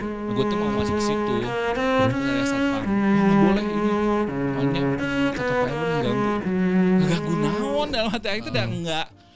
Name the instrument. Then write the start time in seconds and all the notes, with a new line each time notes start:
cello
0.00 G#3
1.43 A#3
1.76 C4
2.10 C#4
2.85 G3
3.58 G#3
4.28 C#3
4.99 C#4
5.37 B3
5.69 A#3
6.04 G#3
6.44 F#3
7.13 G#3